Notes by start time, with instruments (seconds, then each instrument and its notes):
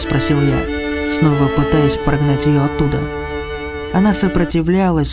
0.00 cello D4, viola E4, violin A4 E5
0.32 cello C#4, violin F#5
0.50 violin E5
0.65 cello D4, viola D4, violin F#5
1.30 cello A3, viola C#4, violin E5
1.96 cello D3, viola D4, violin F#5
3.91 cello D4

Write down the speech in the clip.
спросил я, снова пытаясь прогнать ее оттуда. Она сопротивлялась,